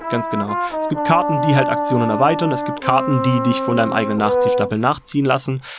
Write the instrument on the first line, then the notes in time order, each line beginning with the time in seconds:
trombone
0.00 E4
0.47 F4
0.71 D#4
0.93 D4
2.81 C4
4.23 B3